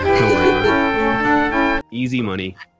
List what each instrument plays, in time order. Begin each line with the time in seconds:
0.00 double bass E4, saxophone G4, oboe G5
0.08 oboe B4
0.30 double bass D4, saxophone F#4
0.62 double bass C#4, saxophone E4, oboe A4
0.94 double bass A3, saxophone C#4
1.19 saxophone D4, double bass D4, oboe F#5
1.49 double bass C#4, saxophone E4, oboe G5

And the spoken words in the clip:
Don't worry about it. Easy money.